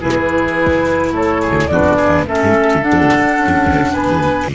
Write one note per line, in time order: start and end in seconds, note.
0.00 1.11 E3
0.00 1.69 E4
0.00 1.12 G#4
0.00 1.14 B4
1.11 1.67 A3
1.11 1.41 A4
1.11 1.67 C#5
1.41 1.69 G#4
1.67 2.26 B3
1.67 2.26 D4
1.67 1.96 F#4
1.67 2.23 D5
1.96 2.24 G#4
2.26 2.81 A3
2.26 2.81 C#4
2.26 3.92 A4
2.26 2.83 E5
2.81 3.37 D4
2.81 4.49 D4
2.81 3.93 F#5
3.38 3.94 C#4
3.92 4.49 B3
3.92 4.48 B4
3.92 4.49 G#5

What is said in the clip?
here. And though I hate to go, this has been